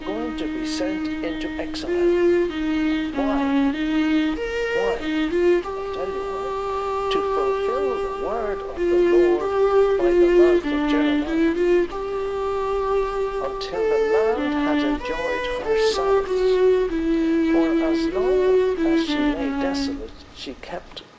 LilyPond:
\new Staff \with { instrumentName = "viola" } { \time 4/4 \tempo 4 = 96 dis'2. f'4 | dis'4 cis'4 dis'4 ais'4 | dis'8 f'8 g'2.~ | g'2 f'4 g'4 |
f'4 d'4 e'8 f'8 g'4~ | g'2 a'4 d'4 | b'4 a'8 g'8 fis'4 e'4~ | e'4 fis'4 e'8 d'8 cis'4 | }